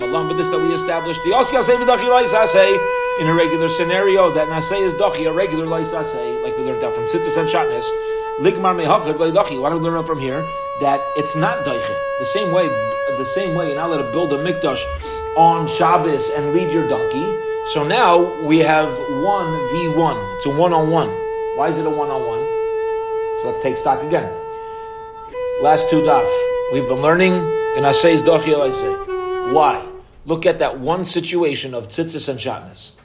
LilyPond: \new Staff \with { instrumentName = "violin" } { \time 4/4 \tempo 4 = 64 fis'4 b'2.~ | b'2 a'2~ | a'2 b'4 cis''4~ | cis''1 |
a'1 | b'2 a'2~ | a'2. b'4~ | b'4 a'4. g'8 fis'4 | }